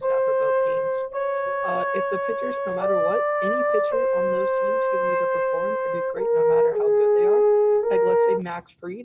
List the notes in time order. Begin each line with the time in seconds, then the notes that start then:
0.01 C5
1.12 C#5
2.80 D5
3.91 C5
6.17 A#4
6.72 G#4
7.82 A#4